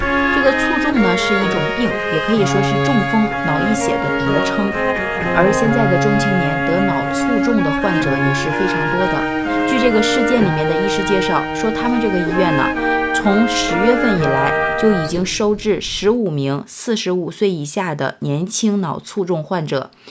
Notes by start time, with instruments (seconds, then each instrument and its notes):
0.00 double bass C#4, cello F4, oboe G#4, trumpet C#5
0.45 double bass C4, cello D#4, trumpet D#5
0.94 double bass A#3, cello A#4, oboe C#5, trumpet F5
1.17 double bass G#3
1.43 double bass F#3, trumpet D#5
1.89 double bass G#3, cello G#4, oboe C5
2.36 double bass C#3, oboe C#5, trumpet F5
3.30 double bass C#4, cello C#4, oboe G#4
3.55 double bass C4
3.77 double bass A#3, oboe A#4
4.01 double bass G#3
4.25 double bass F#3, trumpet D#5
4.73 double bass G#3, cello C4, oboe G#4
4.95 double bass F#3, cello A#3
5.20 double bass F3, cello C4
5.41 double bass D#3
5.64 double bass C#3, cello C#4, trumpet F5
7.10 double bass C#4
7.57 oboe C#5, trumpet G#5
7.80 cello D#4, oboe C5
8.02 double bass C#3, cello F4, oboe C#5
8.49 double bass D4, oboe A#4
8.97 cello D#4, double bass D#4, trumpet G5
9.44 double bass G#3, oboe C5, trumpet F5
9.90 double bass A#3, cello D4, oboe A#4
10.39 double bass D#3, cello D#4, trumpet G5
11.79 double bass D#4
12.29 double bass C4, oboe C5, trumpet G#5
12.74 double bass A#3, oboe G4, trumpet G5
13.22 double bass G#3, oboe C5, trumpet F5
13.69 double bass A#3, cello D4, oboe A#4
13.95 oboe G#4
14.18 double bass D#3, cello A#3, oboe G4, trumpet D#5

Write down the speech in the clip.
这个卒中呢是一种病，也可以说是中风、脑溢血的别称。而现在的中青年得脑卒中的患者也是非常多的。据这个事件里面的医师介绍说，他们这个医院呢，从十月份以来就已经收治十五名四十五岁以下的年轻脑卒中患者。